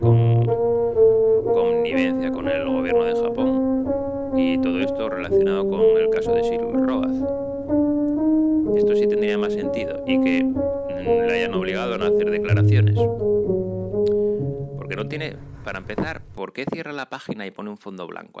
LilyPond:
\new Staff \with { instrumentName = "tuba" } { \time 4/4 \tempo 4 = 125 ais,4 ais4 a4 ais4 | c'4 cis'8 c'8 ais4 c'4 | cis'4 c'4 cis'4 g4 | a4 ais4 c'4 cis'4 |
d'4 dis'4 gis2 | cis'4 c'4 cis'4 ais4 | fis4 gis4 gis,4 ais8 gis8 | fis4 gis4 cis2 | }